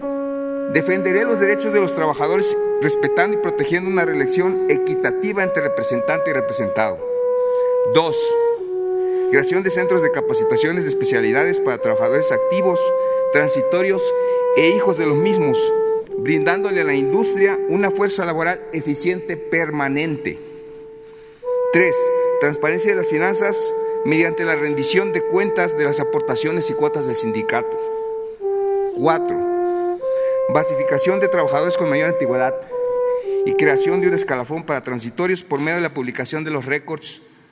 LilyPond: \new Staff \with { instrumentName = "horn" } { \time 4/4 \tempo 4 = 56 cis'2 gis'4. fis'8~ | fis'4 cis''4. b'4 ais'8 | fis'4 b'8 a'8 g'4 c''4~ | c''4 b'4 a'4 g'4~ |
g'4 a'2. | b'4 a'2.~ | a'2~ a'8 g'8 f'4 | c''2~ c''8 b'8 g'4 | }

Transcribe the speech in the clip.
Defenderé los derechos de los trabajadores respetando y protegiendo una reelección equitativa entre representante y representado. Dos, creación de centros de capacitaciones de especialidades para trabajadores activos, transitorios e hijos de los mismos, brindándole a la industria una fuerza laboral eficiente permanente. Tres, transparencia de las finanzas mediante la rendición de cuentas de las aportaciones y cuotas del sindicato. Cuatro, basificación de trabajadores con mayor antigüedad y creación de un escalafón para transitorios por medio de la publicación de los récords